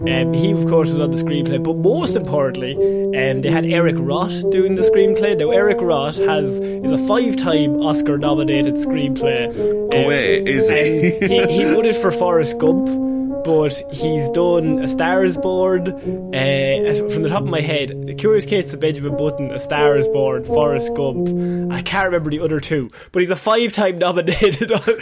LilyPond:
\new Staff \with { instrumentName = "tuba" } { \time 4/4 \tempo 4 = 88 e2. fis4 | g4 e4 f8 g8 a4 | ais4 g4 c'4 d'4 | dis'8 d'8 c'8 ais8 gis8 ais8 g8 a8~ |
a8 ais2 c'4 cis'8~ | cis'8 ais4 c'4 cis'4 fis8~ | fis8 gis4 cis2~ cis8 | cis'4 a4 ais4 f4 | }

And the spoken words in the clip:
Um, he, of course, was on the screenplay, but most importantly, um, they had Eric Roth doing the screenplay. Now, Eric Roth has is a five-time Oscar-nominated screenplay. Go Um, away, is he? he he won it for Forrest Gump, but he's done A Star Is Born. Uh, from the top of my head, The Curious Case of Benjamin Button, A Star Is Born, Forrest Gump. I can't remember the other two, but he's a five-time nominated